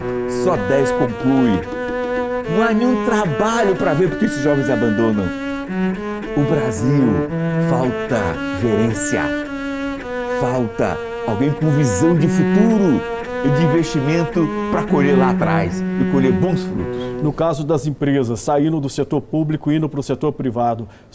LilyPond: \new Staff \with { instrumentName = "cello" } { \time 4/4 \tempo 4 = 111 b,4 b4 ais4 b4~ | b8 a8 gis4 a8 b8 cis'8 d'8~ | d'4. cis'4 fis8 gis8 a8~ | a8 d4 e4 a8 b8 cis'8 |
a8 d'4 cis'4 b4 ais8~ | ais4. b4 fis4 ais8~ | ais8 b4 ais4 gis4 fis8~ | fis8 e8 fis2 b,4 | }